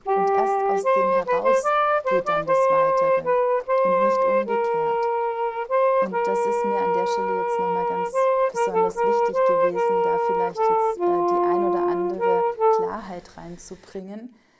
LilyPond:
\new Staff \with { instrumentName = "saxophone" } { \time 4/4 \tempo 4 = 148 g'2 c''4 b'8 c''8 | d''4 c''8 d''8 c''2 | b'4 c''2 ais'4~ | ais'2 c''4 ais'4~ |
ais'1 | c''4 ais'8 a'8 ais'4 c''4 | ais'2 a'4 f'4~ | f'2 ais'4 a'4 | }